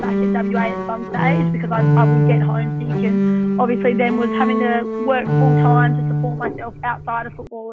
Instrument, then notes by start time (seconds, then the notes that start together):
double bass
0.00 G3
0.57 F#3
1.16 E3
1.75 D3
2.92 G3
4.09 A3
5.26 D3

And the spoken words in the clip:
back at WA at some stage because I, I would get homesick and obviously then was having to work full time to support myself outside of football